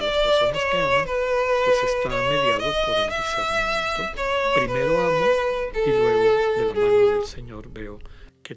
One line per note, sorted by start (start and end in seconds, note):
0.00 0.52 D5
0.53 1.05 C#5
1.05 2.09 B4
2.09 2.59 C#5
2.59 3.10 D#5
3.10 4.13 E5
4.17 4.67 C#5
4.67 5.70 B4
5.73 6.74 A4
6.74 7.26 G#4